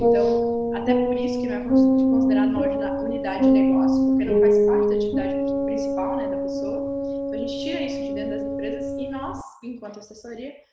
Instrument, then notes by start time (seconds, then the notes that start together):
tuba
0.00 A#3
0.86 B3
1.69 C4
2.55 C#4
3.39 C4
4.28 G#3
5.12 C#4